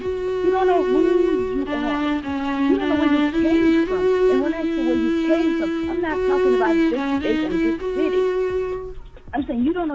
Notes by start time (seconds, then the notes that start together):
0.00 F#4
1.66 D4
2.23 C#4
2.80 D4
3.32 E4
3.86 F#4
4.42 E4
6.10 F#4
6.65 E4
6.94 C#4
7.20 D#4
7.51 E4
7.80 F#4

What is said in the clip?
You don't know who you are. You don't know where you came from. And when I say where you came from, I'm not talking about this state and this city. I'm saying you don't know